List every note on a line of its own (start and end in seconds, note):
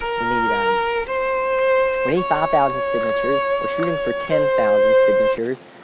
0.00 1.06 A#4
1.06 2.13 C5
2.15 4.30 C#5
4.30 5.37 C5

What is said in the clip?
we need um, we need 5,000 signatures. We're shooting for 10,000 signatures.